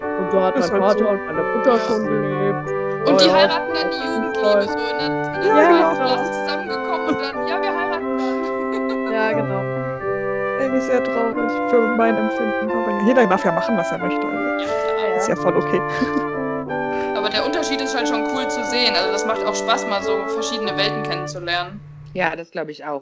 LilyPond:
<<
  \new Staff \with { instrumentName = "trumpet" } { \time 4/4 \tempo 4 = 90 d''1~ | d''4 g''2 fis''4 | g''2 fis''4 d''4 | e''2. d''4 |
e''4 f''4 g''4 a''4~ | a''8 g''8 f''4 e''4 d''4~ | d''4 g''2 fis''4~ | fis''4 e''4. d''4. | }
  \new Staff \with { instrumentName = "horn" } { \time 4/4 a'4 b'4 c''2 | b'8 c''8 b'4 a'2 | b'2 a'4 g'4~ | g'2 c''4 b'4 |
c''4 b'4 c''4. d''8 | e''4 a'8 d''4 cis''8 a'4~ | a'4 g'4 a'2 | b'2 a'2 | }
  \new Staff \with { instrumentName = "trombone" } { \time 4/4 fis'4. g'8 a'4 g'8 fis'8 | g'4 d'8 g'8 e'8 c'8 d'4~ | d'2 c'4 d'4 | c'2 g'2~ |
g'4 f'4 e'8 g'8 f'4 | e'4 f'8 g'8 a'4 f'4~ | f'8 e'8 d'4 e'4 d'4~ | d'2 cis'4 fis'4 | }
  \new Staff \with { instrumentName = "tuba" } { \time 4/4 d'8 cis'8 b4 fis4 d4 | g8 a8 b8 e'8 c'8 a8 d'8 d8 | g2 a4 b4 | c'2 c4 g4 |
c'4 d'4 e'4 f'4 | cis'4 d'4 a4 d4 | d'8 c'8 b4 cis'4 d'8 cis'8 | b8 a8 g4 a4 d4 | }
>>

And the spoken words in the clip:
und so hat ist mein halt Vater so. und meine Mutter ja. schon gelebt. Und oh, die ja, heiraten dann die Jugendliebe, so in der, in der ja, genau. Klasse zusammengekommen und dann, ja, wir heiraten dann. Ja, genau. Irgendwie sehr traurig für mein Empfinden. Aber ja, jeder darf ja machen, was er möchte. Also ja, klar. ist ja voll okay. Aber der Unterschied ist halt schon cool zu sehen. Also das macht auch Spaß, mal so verschiedene Welten kennenzulernen. Ja, das glaube ich auch.